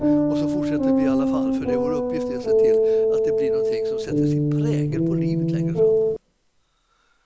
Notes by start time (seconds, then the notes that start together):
0.00 D4
0.78 C4
1.64 B3
2.44 A3
4.09 D3
4.92 E3
5.74 A3